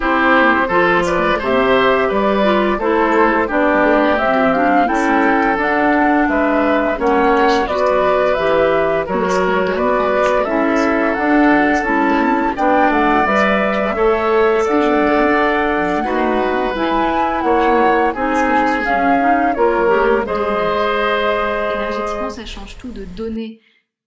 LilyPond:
<<
  \new Staff \with { instrumentName = "flute" } { \time 4/4 \tempo 4 = 86 c''4. d''8 e''4 d''4 | c''4 d''4 e''8 f''8 g''4 | fis''4 e''4 fis''4 d''4 | e''4 cis''4 d''4 e''4 |
fis''4 a''4 g''8 fis''8 e''4~ | e''4 fis''2. | gis''4 fis''4 gis''4 f''4 | cis''4 dis''2. | }
  \new Staff \with { instrumentName = "oboe" } { \time 4/4 g'4 a'8 b'8 c''4 b'4 | a'4 g'2 a'4~ | a'4 b'4 cis''4 b'4~ | b'4 ais'4 b'4 a'4~ |
a'2 d''2 | cis''4 d''2 b'4~ | b'4 cis''4 gis'2 | ais'4 c''2. | }
  \new Staff \with { instrumentName = "clarinet" } { \time 4/4 e'4 f'4 g'4. f'8 | e'4 d'4 c'8 d'8 e'4 | d'2 cis'4 fis'4 | g'4 fis'2 e'4 |
d'4 e'4 d'4 b'4 | a'2. fis'4 | e'2 dis'4 cis'8 dis'8 | f'8 g'8 gis'2. | }
  \new Staff \with { instrumentName = "bassoon" } { \time 4/4 c'4 f4 c4 g4 | a4 b4 c'4 cis'4 | d'4 gis4 ais4 b4 | e4 fis4 b4 cis'4 |
d'4 cis'4 b8 a8 g4 | a4 d'2 dis'4 | e'4 ais4 c'4 cis'4 | ais4 gis2. | }
>>